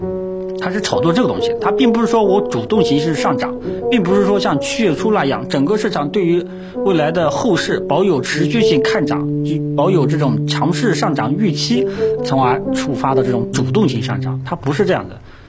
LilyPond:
\new Staff \with { instrumentName = "tuba" } { \time 4/4 \tempo 4 = 133 fis2 b4 ais8 gis8 | ais4 b4 ais4 b4 | fis8 ais8 b4 cis'4 fis4~ | fis2. b4 |
cis'4 fis4. d8 a4 | d1~ | d2 g8 a8 b8 g8 | c'4 g4 c2 | }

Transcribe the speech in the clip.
它是炒作这个东西。它并不是说我主动形式上涨，并不是说像七月初那样，整个市场对于未来的后市保有持续性看涨，就保有这种强势上涨预期，从而触发的这种主动性上涨。它不是这样的，